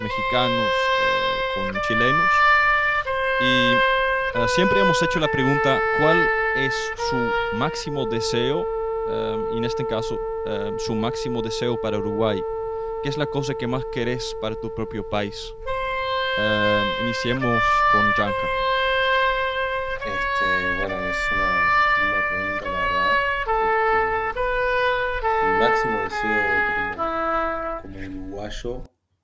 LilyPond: \new Staff \with { instrumentName = "oboe" } { \time 4/4 \tempo 4 = 69 c''2 d''4. c''8~ | c''4 b'4 a'2 | ais'4 a'2.~ | a'1~ |
a'2 c''2 | d''4 c''2 cis''4 | d''2 cis''4 a'4 | b'4 a'4 gis'4 e'4 | }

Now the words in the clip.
mexicanos, uh, con chilenos. Y siempre hemos hecho la pregunta, ¿cuál es su máximo deseo? em, y en este caso, em, su máximo deseo para Uruguay. ¿Qué es la cosa que más querés para tu propio país? Em, iniciemos con Janka. Este, bueno, es una linda pregunta, la verdad. Este, mi máximo deseo como, como uruguayo